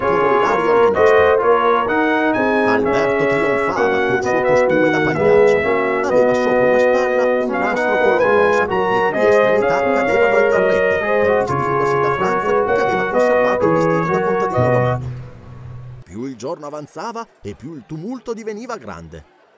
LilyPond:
<<
  \new Staff \with { instrumentName = "trumpet" } { \time 4/4 \tempo 4 = 128 cis''2 dis''4 cis''4 | fis''4 gis''4 e''2 | fis''4 dis''8 e''8 fis''4 e''4~ | e''4 dis''2. |
f''8 fis''4 gis''4 ais''4 dis''8~ | dis''8 f''2 dis''4.~ | dis''8 cis''2~ cis''8 fis''4 | dis''4 cis''2 dis''4 | }
  \new Staff \with { instrumentName = "horn" } { \time 4/4 gis'4 ais'4 c''4 ais'4~ | ais'4 gis'2. | fis'2. gis'4 | fis'1~ |
fis'8 b'2 ais'4 c''8~ | c''8 cis''2. c''8~ | c''8 gis'4. ais'8 b'8 cis''8 ais'8 | b'2 ais'4 b'4 | }
  \new Staff \with { instrumentName = "trombone" } { \time 4/4 f'2 fis'4 f'4 | dis'2 cis'2~ | cis'4 b4. ais8 b4 | cis'4 b2. |
cis'8 dis'4 f'4 fis'4 gis'8~ | gis'4. ais'2 gis'8 | fis'8 f'4. fis'2~ | fis'4 gis'4 fis'2 | }
  \new Staff \with { instrumentName = "tuba" } { \time 4/4 cis'4 ais4 a4 ais4 | dis'4 c'4 cis'2 | ais4 b4 dis4 gis4 | ais4 b2.~ |
b4 ais8 gis4 fis4 gis8~ | gis8 cis'8 c'8 ais8 gis8 fis4 gis8~ | gis8 cis4. fis8 gis8 ais8 fis8 | b4 e4 fis4 b,4 | }
>>